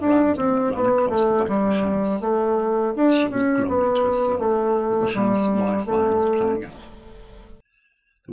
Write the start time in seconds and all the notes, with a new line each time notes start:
0.00 D4
0.36 C4
0.75 B3
1.09 A3
1.48 G3
2.20 A3
2.96 D4
3.30 C#4
3.68 B3
4.38 A3
5.13 G3
5.85 A3